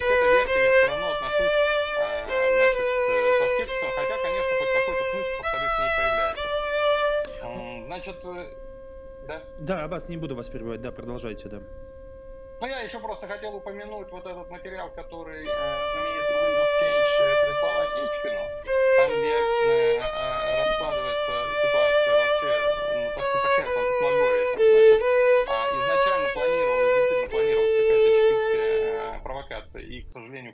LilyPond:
\new Staff \with { instrumentName = "violin" } { \time 4/4 \tempo 4 = 66 b'8 c''8 d''4. c''8 b'4 | c''2 e''4 d''4 | c''1~ | c''1~ |
c''4 d''2.~ | d''8 c''8 ais'4 dis''4 d''4~ | d''4. cis''8 b'4 a'8 b'8 | cis''4 b'4 a'2 | }